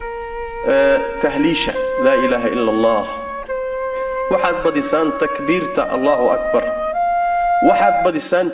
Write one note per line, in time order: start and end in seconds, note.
0.00 1.70 A#4
1.73 2.30 C5
2.30 3.45 C#5
3.47 4.62 C5
4.62 5.77 C#5
5.79 6.93 D#5
6.93 8.06 F5